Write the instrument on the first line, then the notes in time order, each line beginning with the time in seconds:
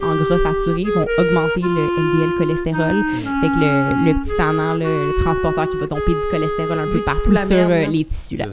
clarinet
0.00 G4
0.82 G#4
1.05 A#4
1.59 F4
2.70 D#4
3.21 C#4
4.26 G#4
4.81 F#4
5.92 G#4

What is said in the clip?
en gras saturé vont augmenter le LDL cholestérol. Mm. Fait que le, le petit tannant le transporteur qui va domper du cholestérol un Lui peu partout sur merde, euh, les tissus là.